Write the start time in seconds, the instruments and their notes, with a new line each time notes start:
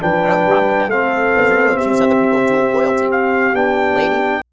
0.00 tuba F3, trombone D4, horn B4, trumpet G5
0.45 tuba G3
0.87 tuba A3, trombone C4, horn A4, trumpet F5
1.35 tuba B3
1.76 tuba C4, horn G4, trumpet E5
3.11 trumpet F5
3.53 tuba B3, trombone D4, trumpet G5